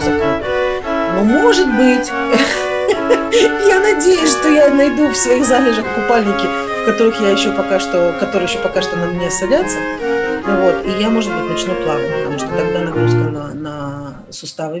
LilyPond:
<<
  \new Staff \with { instrumentName = "clarinet" } { \time 4/4 \tempo 4 = 144 fis''8 e''8 d''4 e''4 fis''4 | g''4 fis''8 e''8 d''4 e''4 | fis''2 gis''2 | ais''4 gis''4 fis''4 f''4 |
dis''4 f''2.~ | f''4 gis''4 ais''4 gis''4 | fis''4 f''4 dis''4 f''8 dis''8 | cis''4 c''8 cis''16 dis''16 c''4 ais'4 | }
  \new Staff \with { instrumentName = "viola" } { \time 4/4 a'4 b'4 a'2 | b'4 cis''4 b'4 a'4~ | a'2 d''4 cis''4~ | cis''4 dis''4 c''4 cis''4 |
dis''4 cis''2.~ | cis''2. c''4 | ais'4 gis'8 ais'8 c''2~ | c''8 ais'4 a'16 g'16 a'4 f'4 | }
  \new Staff \with { instrumentName = "clarinet" } { \time 4/4 d'8 e'8 fis'4 e'4 d'4~ | d'4 cis'4 fis'4 e'4 | d'2 fis'4 f'4 | fis'8 f'8 dis'4 gis'2~ |
gis'1 | ais'4 gis'4 fis'8 f'8 dis'4 | cis'8 dis'8 f'8 g'8 gis'8 fis'8 f'4~ | f'4 fis'8 c'8 f'8 dis'8 d'4 | }
  \new Staff \with { instrumentName = "double bass" } { \time 4/4 d'8 cis'8 b4 cis'4 d'4 | b4 ais4 b4 cis'4 | d'2 ais8 b8 cis'4 | fis'4 c'4 gis4 cis'4 |
c'4 cis'2~ cis'8 c'8 | ais8 gis8 fis8 f8 fis4 gis4 | ais8 c'8 cis'4 gis4 a4 | ais4 dis4 f4 ais,4 | }
>>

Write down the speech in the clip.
закрыто. Но, может быть, я надеюсь, что я найду в своих залежах купальники, в которых я еще пока что, которые еще пока что на мне садятся. Вот, и я, может быть, начну плавать, потому что тогда нагрузка на, на суставы